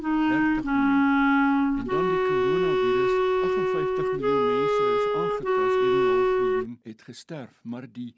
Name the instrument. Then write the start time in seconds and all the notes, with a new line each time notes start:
clarinet
0.00 D#4
0.63 C#4
1.85 F#4
4.19 G#4
5.43 F#4